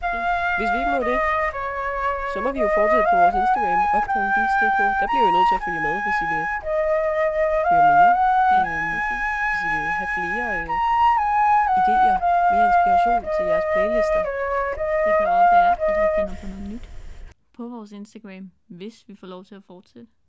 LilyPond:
\new Staff \with { instrumentName = "flute" } { \time 4/4 \tempo 4 = 118 f''2 dis''4 cis''4~ | cis''4 dis''4 f''8 fis''8 gis''4 | g''2 ais''4 gis''4~ | gis''4 dis''2 f''4 |
fis''4 gis''2.~ | gis''4 ais''4 gis''4 fis''4 | f''2 dis''2 | cis''4 dis''4 f''4 dis''4 | }